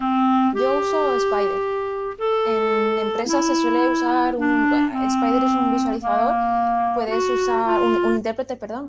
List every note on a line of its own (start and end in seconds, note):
0.00 0.53 C4
0.53 2.17 G4
2.18 3.26 A4
3.26 4.35 E4
4.37 4.90 D4
4.90 6.00 C4
6.00 7.07 A#3
7.07 7.62 F#4
7.64 8.19 F4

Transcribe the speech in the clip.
Yo uso Spider. En empresas se suele usar un. Spider es un visualizador. Puedes usar. Un, un intérprete, perdón.